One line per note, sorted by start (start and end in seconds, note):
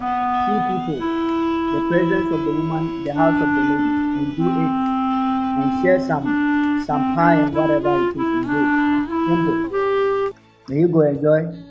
0.00 0.94 B3
0.97 3.11 E4
3.11 4.35 D4
4.35 6.22 C4
6.22 6.84 D4
6.89 7.18 C4
7.18 7.49 D4
7.51 7.81 E4
7.81 8.12 F4
8.15 8.44 E4
8.44 9.07 D4
9.07 9.69 E4
9.70 10.32 G4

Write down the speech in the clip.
few people, the presence of the woman, the house of the lady, and do it, and share some some pie and whatever it is and do. Simple. May you go enjoy